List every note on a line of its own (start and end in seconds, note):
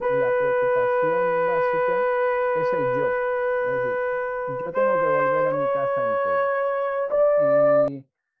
0.00 4.73 B4
4.73 5.51 C5
5.51 7.09 C#5
7.10 7.88 D5